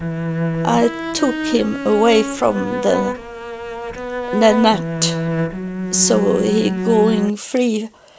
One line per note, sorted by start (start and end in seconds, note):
0.00 0.78 E3
0.79 1.16 E4
1.16 1.56 D#4
1.59 2.38 C#4
2.39 3.15 B3
3.15 3.94 A#3
3.95 4.72 B3
4.72 5.50 E3
5.52 7.29 F#3